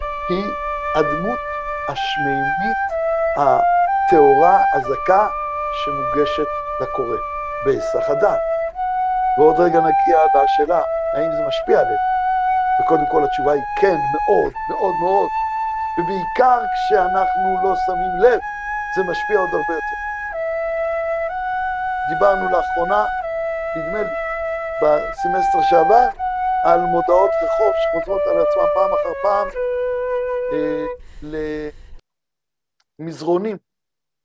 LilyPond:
\new Staff \with { instrumentName = "flute" } { \time 4/4 \tempo 4 = 62 d''2 g''4 e''8 f''8 | g''4 d''2. | e''4 fis''4 g''4 e''4 | fis''2 gis''4 a''4~ |
a''4 fis''2 gis''4~ | gis''4 e''4 fis''2 | e''2 g''4 fis''4 | e''4 d''4 cis''8 b'4. | }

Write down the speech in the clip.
היא הדמות השמימית, הטהורה, הזכה, שמוגשת לקורא, בהיסח הדעת. ועוד רגע נגיע לשאלה, האם זה משפיע עלינו? וקודם כל התשובה היא כן, מאוד, מאוד מאוד, ובעיקר כשאנחנו לא שמים לב, זה משפיע עוד הרבה יותר. דיברנו לאחרונה, נדמה לי, בסמסטר שעבר, על מודעות רחוב שחוזרות על עצמן פעם אחר פעם אה, למזרונים.